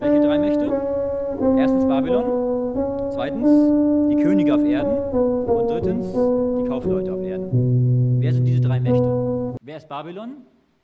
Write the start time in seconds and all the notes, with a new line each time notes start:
0.01 D4
0.68 C#4
1.40 C4
2.06 B3
2.74 C#4
3.41 D4
4.78 C#4
5.12 B3
5.47 A#3
5.81 F#3
6.14 B3
6.84 F#3
7.51 B2
8.86 B3